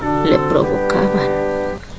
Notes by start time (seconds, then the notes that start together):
0.00 D3 D4 F#4 A4
0.30 C4
0.60 G3 B3 D4 G4